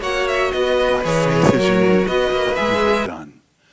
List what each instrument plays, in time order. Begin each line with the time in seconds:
0.00 cello A#3, viola F#4, violin C#5 F#5
0.27 violin E5
0.51 cello B3, violin B4 D#5
1.03 cello E3, viola G#4, violin C#5
1.54 cello F#3, viola F#4, violin A#4
2.06 cello B3, violin B4 D#5
2.31 cello A#3
2.55 cello G#3, viola G#4, violin E5